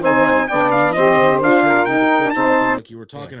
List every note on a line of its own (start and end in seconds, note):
0.00 0.48 C4
0.00 0.47 D#4
0.00 0.46 C5
0.00 0.47 G#5
0.47 0.95 B3
0.47 0.96 D4
0.47 0.94 D5
0.47 0.70 G5
0.71 0.92 F5
0.92 1.40 C4
0.92 1.42 G4
0.92 1.63 C5
0.92 1.38 D#5
1.40 1.86 D4
1.40 1.88 F4
1.40 1.85 F5
1.65 2.34 A#4
1.85 2.32 D#4
1.85 2.23 D#4
1.85 2.30 G5
2.23 2.33 D4
2.30 2.78 C4
2.30 2.78 D#4
2.30 2.78 C5
2.30 2.76 A5